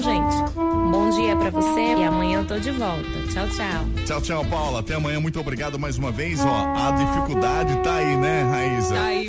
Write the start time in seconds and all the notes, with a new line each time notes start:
0.00 D4
0.51 E4
1.49 D#4
2.44 E4
6.31 C#4
7.29 F#4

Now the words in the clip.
gente? Um bom dia para você e amanhã eu tô de volta. Tchau, tchau. Tchau, tchau, Paula. Até amanhã. Muito obrigado mais uma vez. Ó, a dificuldade tá aí, né, Raíza? Tá aí,